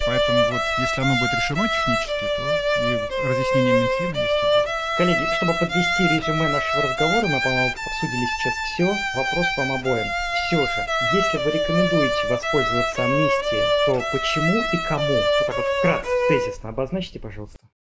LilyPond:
\new Staff \with { instrumentName = "violin" } { \time 4/4 \tempo 4 = 116 d''4 e''4 f''4 e''4 | d''2 c''2 | d''4 e''2 f''4 | e''4. f''8 g''4 a''4~ |
a''4 g''2 f''4~ | f''4 e''4 d''2 | e''4 cis''4 d''4 e''4~ | e''4 d''4 cis''4 b'4 | }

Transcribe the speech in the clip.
Поэтому вот если оно будет решено технически, то и разъяснение Минфина, если будет. Коллеги, чтобы подвести резюме нашего разговора, мы, по-моему, обсудили сейчас все. Вопрос к вам обоим. Все же, если вы рекомендуете воспользоваться амнистией, то почему и кому? Вот так вот вкратце, тезисно обозначьте, пожалуйста.